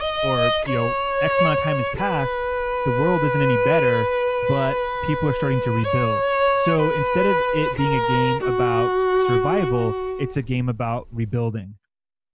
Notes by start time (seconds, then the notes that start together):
0.00 D#5
0.66 C#5
1.98 B4
5.84 C#5
6.78 B4
7.77 A#4
8.40 F#4